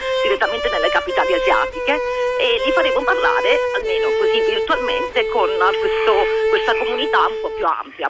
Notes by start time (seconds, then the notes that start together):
0.00 C5
0.43 D5
1.07 C5
1.72 B4
2.56 C5
2.97 B4
3.83 A4
4.68 B4
5.13 A4